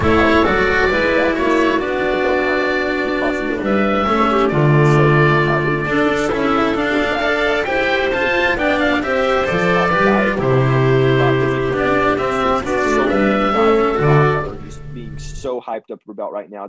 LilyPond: <<
  \new Staff \with { instrumentName = "oboe" } { \time 4/4 \tempo 4 = 133 cis''4 d''2 cis''4 | d''1 | e''2 d''2~ | d''2 e''4 f''4~ |
f''4 g''4 a''4 g''8 f''8 | e''4 d''2 c''4~ | c''2 d''4 e''4 | d''4 e''2 d''4 | }
  \new Staff \with { instrumentName = "clarinet" } { \time 4/4 a'2 b'4 fis'4~ | fis'1 | b'4 a'8 g'8 f'2~ | f'4 a'2. |
d''4 c''2 d''4 | c''2 b'4 g'4~ | g'1 | fis'4 b'4 a'2 | }
  \new Staff \with { instrumentName = "cello" } { \time 4/4 e'4 fis'4 e'2 | d'1~ | d'4 cis'4 a2~ | a4 d'4 e'4 d'4 |
a'4 g'4 f'4 d'4 | g'4 a'4 g'8 f'8 e'4~ | e'2 d'4 c'4 | d'2 cis'4 fis'4 | }
  \new Staff \with { instrumentName = "double bass" } { \time 4/4 a4 fis4 gis4 ais4 | b1 | g4 a4 d2~ | d4 d'4 cis'4 d'4~ |
d'4 e'4 f'4 b4 | c'4 f4 g4 c4~ | c2 b4 c'4 | b8 a8 g4 a4 d4 | }
>>